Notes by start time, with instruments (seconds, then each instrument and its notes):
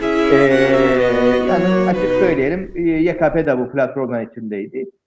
0.00 cello C#4, viola E4, violin G#4 E5
0.45 cello A#3, viola C#4, violin F#4 F#5
0.72 violin E5
0.94 viola B3, cello B3, violin D#5
1.47 cello F#3, violin C#5
1.69 viola A#3
1.93 cello B2, viola D#4, violin B4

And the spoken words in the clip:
E, yalnız açık söyleyelim e, YKP de bu platformlar içindeydi.